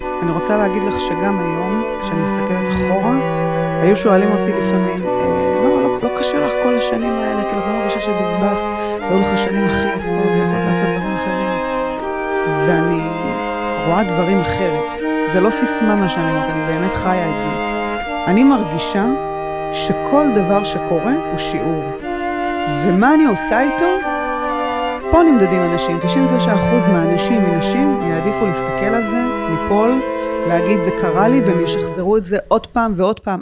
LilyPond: <<
  \new Staff \with { instrumentName = "violin" } { \time 4/4 \tempo 4 = 60 b'2. cis''4~ | cis''4 b'4 d''4 dis''4~ | dis''4 f''8 g''8 gis''2 | g''4 f''2 g''4~ |
g''4 f''4. dis''4.~ | dis''2 f''4 g''4~ | g''8 f''8 e''4 d''2 | e''2 c''4 b'4 | }
  \new Staff \with { instrumentName = "viola" } { \time 4/4 fis'2 b'2 | ais'4 fis'4 b'4 c''4~ | c''4 ais'4 gis'8 ais'8 c''4 | g'4 c''4 ais'2 |
c''2 ais'2~ | ais'2.~ ais'8 c''8 | d''4 c''2 b'4 | c''4 b'4. a'4 gis'8 | }
  \new Staff \with { instrumentName = "saxophone" } { \time 4/4 d'2. g'4 | fis'8 e'8 d'4 fis'4 g'4 | gis'4 d'8 e'8 f'4 dis'4~ | dis'2 d'4 dis'4~ |
dis'2 d'4 g'4~ | g'2 f'4 dis'4 | d'4 g'4 a'4 g'4~ | g'4 e'2. | }
  \new Staff \with { instrumentName = "cello" } { \time 4/4 b4. a8 g8 fis8 e4 | fis4 b,4 b4 c'8 ais8 | gis4 g4 f4 c'4 | ais4 gis4 ais4 dis'8 d'8 |
c'8 ais8 gis4 ais4 dis4~ | dis2 d'4 dis'4 | b4 c'4 f4 g4 | c4 gis4 a4 e4 | }
>>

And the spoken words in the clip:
אני רוצה להגיד לך שגם היום, כשאני מסתכלת אחורה, היו שואלים אותי לפעמים, אה, לא, לא, לא קשה לך כל השנים האלה, כאילו, את לא מרגישה שבזבזת, והיו לך שנים הכי יפות, ויכולת לעשות דברים אחרים. ואני רואה דברים אחרת. זה לא סיסמה מה שאני אומרת, אני באמת חיה את זה. אני מרגישה שכל דבר שקורה הוא שיעור. ומה אני עושה איתו? פה נמדדים אנשים, 99% מהאנשים מנשים יעדיפו להסתכל על זה, ליפול, להגיד זה קרה לי והם ישחזרו את זה עוד פעם ועוד פעם.